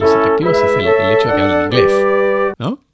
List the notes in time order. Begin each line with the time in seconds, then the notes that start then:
0.00 A3 C#4 E4 A4
0.42 G#3 E4 B4 E5
0.82 A3 A4 C#5
1.26 D4 D5 F#5
1.69 G4 B4 D5
1.75 G3